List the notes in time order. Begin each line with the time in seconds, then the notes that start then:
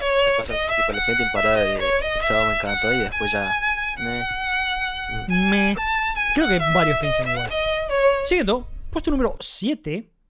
0.00 C#5
0.49 D#5
0.69 E5
0.93 F#5
1.36 E5
1.55 D#5
1.80 C#5
2.02 D#5
2.21 E5
2.66 F#5
3.12 G#5
3.96 F#5
5.29 G#5
5.77 A5
6.15 G#5
6.40 F#5
6.59 E5
7.02 D#5
7.25 E5
7.36 F#5
7.50 D#5
7.89 C#5